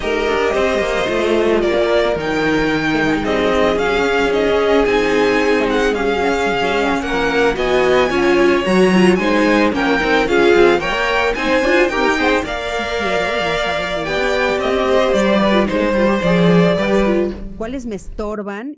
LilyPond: <<
  \new Staff \with { instrumentName = "violin" } { \time 4/4 \tempo 4 = 111 dis''2. d''4 | g''2 dis''4 f''4 | dis''4 gis''4. fis''8 f''4~ | f''4 fis''4 gis''2 |
ais''4 gis''4 g''4 f''4 | g''4 gis''4 g''4 f''4~ | f''2 g''4 dis''4 | d''4 c''4 d''2 | }
  \new Staff \with { instrumentName = "violin" } { \time 4/4 ais'4 c''2 ais'4~ | ais'2 gis'2~ | gis'1~ | gis'4 ais'4 dis''4 cis''4~ |
cis''4 c''4 ais'4 gis'4 | cis''4 c''4 ais'8 c''8 d''4~ | d''2.~ d''8 c''8~ | c''8 b'8 c''2 b'4 | }
  \new Staff \with { instrumentName = "viola" } { \time 4/4 g'2 f'2 | dis'2. cis'4 | dis'16 cis'8. dis'2 cis'4~ | cis'2 fis'4 f'4 |
fis'8 f'8 dis'4 cis'8 dis'8 f'4 | ais'4 dis'8 f'8 g'8 gis'8 ais'4~ | ais'2 g'2~ | g'8. f'16 dis'8 f'16 g'16 gis'4 g'8 f'8 | }
  \new Staff \with { instrumentName = "cello" } { \time 4/4 dis'8 d'8 c'8 ais8 a4 ais4 | dis2 c'4 cis'4~ | cis'4 c'2 cis'4~ | cis'4 ais4 b4 cis'4 |
fis4 gis4 ais8 c'8 cis'8 c'8 | ais4 c'8 d'8 dis'4 ais4~ | ais2 b4 c'4 | g4 gis8 g8 f4 g4 | }
>>